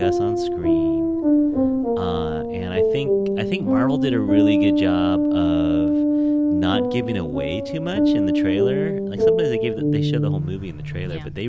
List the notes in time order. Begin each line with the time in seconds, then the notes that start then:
0.00 F4
0.63 E4
1.22 D4
1.54 C4
1.83 A#3
2.74 A3
3.04 G3
3.65 C4
4.27 D4
6.72 B3
7.32 C#4
7.94 D4
8.54 G3
9.17 A3
9.77 D3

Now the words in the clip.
us on screen. Uh, and I think I think Marvel did a really good job of not giving away too much in the trailer. Like sometimes they give the, they show the whole movie in the trailer, Yeah. but they